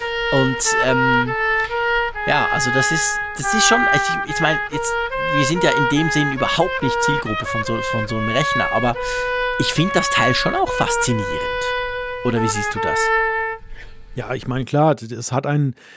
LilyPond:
\new Staff \with { instrumentName = "oboe" } { \time 4/4 \tempo 4 = 141 ais'4. a'8 ais'4 a'4 | ais'4 gis'2. | g'2 gis'4 ais'4 | c''4 ais'4 gis'4 cis''8 c''8 |
ais'4 dis''8 cis''8 c''4 cis''4~ | cis''4 b'2 cis''4~ | cis''4 b'8 ais'8 b'2~ | b'4 a'8 gis'8 a'2 | }